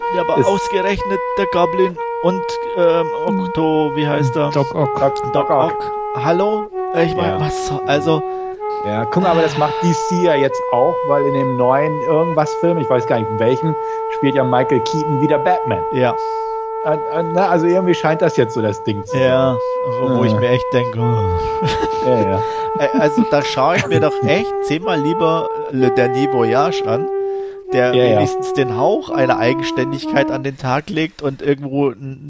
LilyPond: \new Staff \with { instrumentName = "saxophone" } { \time 4/4 \tempo 4 = 63 ais'4 b'4 ais'2~ | ais'4 gis'2 fis'4~ | fis'4 gis'4 a'4 b'4~ | b'4 a'2.~ |
a'1 | b'2 a'2~ | a'4 g'4 a'4 g'4~ | g'4 fis'4. e'4 dis'8 | }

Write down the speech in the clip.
Ja, aber ist, ausgerechnet der Goblin und ähm, Octo, wie heißt er? Doc Ock. Doc, Doc, Doc Ock. Hallo? Ich meine, ja. was, also. Ja, guck mal, aber das macht DC ja jetzt auch, weil in dem neuen irgendwas Film, ich weiß gar nicht welchen, spielt ja Michael Keaton wieder Batman. Ja. Also irgendwie scheint das jetzt so das Ding zu sein. Ja, wo, wo ich mir echt denke, oh. ja, ja. Also da schaue ich mir doch echt zehnmal lieber Le Dernier Voyage an, der ja, wenigstens den Hauch einer Eigenständigkeit an den Tag legt und irgendwo,